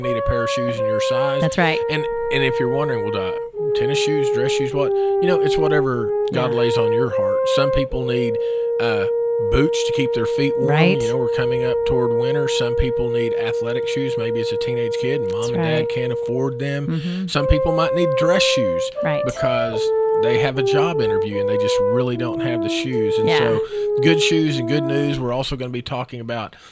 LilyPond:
\new Staff \with { instrumentName = "horn" } { \time 4/4 \tempo 4 = 76 cis''4 c''4 ais'2~ | ais'8 gis'4. g'4. gis'8 | ais'4 c''4 ais'2~ | ais'1~ |
ais'1~ | ais'2 c''2 | d''8 e''8 a'4 g'8 a'8 b'4 | e'4 a'4 gis'4 e'4 | }